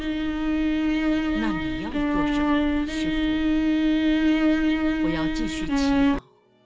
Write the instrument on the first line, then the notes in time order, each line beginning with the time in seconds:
viola
0.00 D#4
1.93 D4
2.87 D#4
5.68 C#4